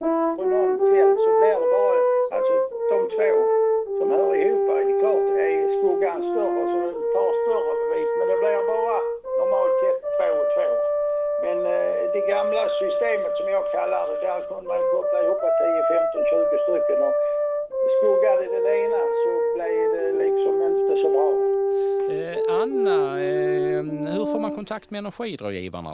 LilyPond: \new Staff \with { instrumentName = "horn" } { \time 4/4 \tempo 4 = 78 e'8 fis'8 g'8 a'8 b'4 c''8 ais'8 | a'4 g'2. | f'4 ais'2. | c''4 d''2.~ |
d''2. c''8 d''8 | e''4 d''2 c''4 | ais'4. a'8 g'2~ | g'4 a'8 g'8 fis'4 d'4 | }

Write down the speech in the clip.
på någon cell så blir det bara, alltså de två som hör ihop är klart är skuggan större så den tar större bit men det blir bara normalt sett två och två. Men eh, det gamla systemet som jag kallar det, där kunde man koppla ihop 10, 15, 20 stycken och skuggade det ena så blev det liksom inte så bra. Eh, Anna, eh, hur får man kontakt med energirådgivarna